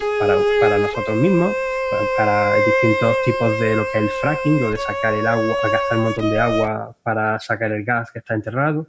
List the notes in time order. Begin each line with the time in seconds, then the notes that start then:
0.00 G#4
0.94 C5
4.75 C#5
6.19 D#5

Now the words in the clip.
para, para nosotros mismos, para, distintos tipos de lo que es el fracking, lo de sacar el agua, gastar un montón de agua para sacar el gas que está enterrado.